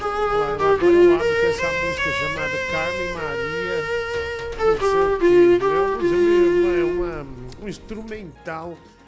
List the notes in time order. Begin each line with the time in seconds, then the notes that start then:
0.00 G#4
0.59 G4
0.80 F4
1.19 A#4
1.58 C5
1.97 C#5
2.36 C5
3.17 A#4
4.58 A4
4.80 G4
5.20 F4
5.60 G4
5.99 F4